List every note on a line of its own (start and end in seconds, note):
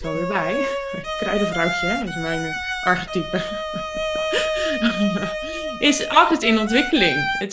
0.03 1.03 C#5
1.03 1.52 D#5
1.52 2.03 F5
2.06 3.07 F#5
3.07 6.40 D#5
6.41 6.67 E5
6.67 6.92 F#5
6.95 7.42 G5